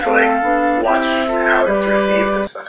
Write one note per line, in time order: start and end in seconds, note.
0.00 0.42 A3
0.00 0.42 C4
0.00 0.85 A4
0.00 0.82 F5
0.42 0.83 B3
0.42 0.83 D4
0.83 1.66 C4
0.83 1.26 E4
0.83 1.26 G4
0.83 1.65 E5
1.27 1.67 F4
1.27 1.64 A4
1.64 2.47 G3
1.64 2.47 G4
1.64 2.47 B4
1.64 2.47 D5